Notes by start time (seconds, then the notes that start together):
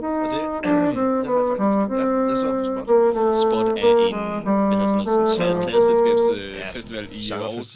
0.00 D#4
0.63 D4
0.93 C4
1.25 B3
1.57 G3
1.88 C4
2.86 A#3
3.13 A3
3.80 A#3
4.10 G#3
4.44 G3
5.04 A3
5.37 F3
5.71 A#3